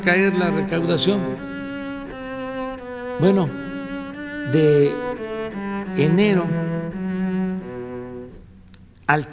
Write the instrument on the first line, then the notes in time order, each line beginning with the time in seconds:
cello
0.00 G3
0.69 C3
1.37 C#4
2.11 C4
2.78 B3
3.47 C#4
4.14 D4
4.83 B3
5.16 A3
5.53 G3
5.86 F#3
6.22 E3
6.92 F#3
7.60 B2